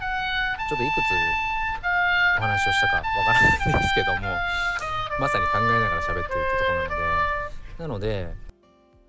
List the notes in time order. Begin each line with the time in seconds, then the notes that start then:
0.00 F#5
0.58 A5
1.82 F5
2.41 G5
3.03 A5
3.59 G5
4.22 F5
4.80 D#5
5.10 D5
6.29 C5
6.89 D5